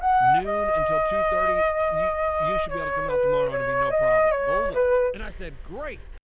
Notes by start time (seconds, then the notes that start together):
0.00 F#5
0.44 D#5
2.69 C#5
3.08 B4
3.51 C#5
3.90 D#5
4.31 C#5
4.73 B4